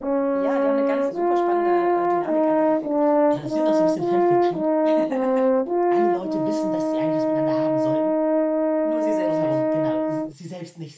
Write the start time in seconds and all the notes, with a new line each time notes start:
0.01 C#4
1.13 F4
2.25 D#4
2.84 D4
3.43 D#4
3.98 F4
4.53 D#4
5.09 C4
5.66 F4
6.20 D#4